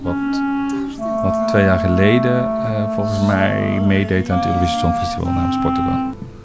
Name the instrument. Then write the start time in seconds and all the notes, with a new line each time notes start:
clarinet
0.00 C#4
0.95 A3
4.26 A#3
5.20 C4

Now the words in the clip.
Wat, wat twee jaar geleden eh, volgens mij meedeed aan het Eurovisie Songfestival namens Portugal.